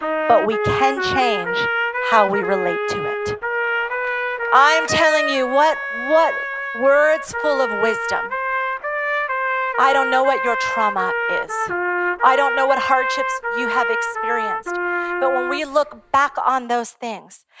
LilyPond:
\new Staff \with { instrumentName = "trumpet" } { \time 4/4 \tempo 4 = 123 dis'4 gis'4 fis'8 gis'8 ais'4 | b'8. ais'16 gis'2 ais'4 | b'4 ais'4 dis''4 cis''4~ | cis''2. ais'4~ |
ais'4 c''4 d''4 c''4 | ais'4 c''4. ais'4 a'8 | f'4 ais'4 c''4. ais'8~ | ais'4 a'4 f'2 | }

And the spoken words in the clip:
but we can change how we relate to it. I'm telling you, what, what words full of wisdom. I don't know what your trauma is. I don't know what hardships you have experienced. But when we look back on those things,